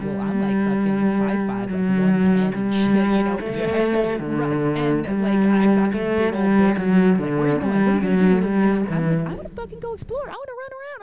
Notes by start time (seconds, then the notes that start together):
0.00 G3
1.67 F#3
2.54 G3
3.40 A3
4.19 D3
5.07 G3
5.93 A3
6.33 G3
6.77 F#3
7.18 D3
7.61 G3
8.01 F#3
8.42 G3
8.89 E3